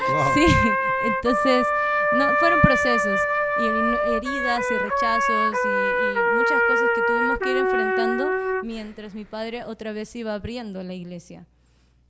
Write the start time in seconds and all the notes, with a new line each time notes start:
0.00 C5
1.24 D5
4.24 C#5
4.56 B4
4.89 C#5
5.52 B4
6.15 A#4
7.40 F#4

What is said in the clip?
Wow. Sí, entonces no, fueron procesos y her- heridas y rechazos y, y muchas cosas que tuvimos que ir enfrentando mientras mi padre otra vez iba abriendo la iglesia.